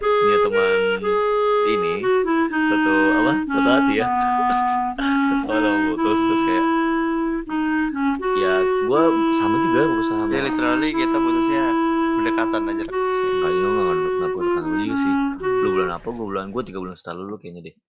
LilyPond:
\new Staff \with { instrumentName = "clarinet" } { \time 4/4 \tempo 4 = 121 gis'4 ais'4 gis'2 | fis'8 e'8 dis'2 cis'4 | b2 cis'4 dis'4 | e'2. dis'4 |
cis'8 fis'4. e'2~ | e'4 dis'4 e'2~ | e'2 fis'2~ | fis'4 f'8 dis'8 cis'4 fis'4 | }